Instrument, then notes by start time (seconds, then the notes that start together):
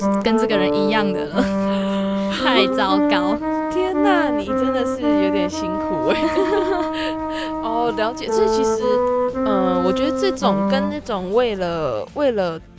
bassoon
0.00 G3
0.23 A3
0.48 D3
1.32 G3
2.37 C4
2.87 D4
3.39 D#4
3.92 D4
4.46 C4
5.00 D4
5.51 D#4
8.26 A3
8.79 B3
9.32 C4
10.40 G3